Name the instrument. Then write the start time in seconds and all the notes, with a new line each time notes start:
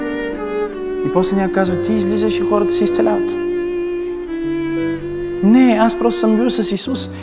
viola
0.00 A#4
0.36 G#4
0.73 F#4
1.43 F4
4.28 E4
5.01 F4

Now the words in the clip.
И после някой казва, ти излизаш и хората се изцеляват. Не, аз просто съм бил с Исус.